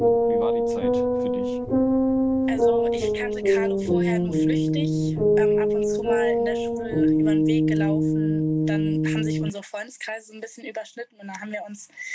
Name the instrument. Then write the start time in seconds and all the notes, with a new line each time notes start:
tuba
0.00 A#3
0.81 B3
1.70 C4
2.58 A#3
3.00 G#3
3.43 G3
3.87 F3
4.28 D#3
5.17 G#3
6.04 A#3
6.92 D#3